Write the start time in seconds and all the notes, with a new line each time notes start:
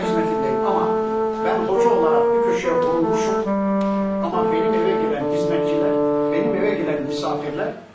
0.00 A3
1.73 A#3
2.62 B3
3.01 A3
3.44 G3
4.31 A3
5.16 D3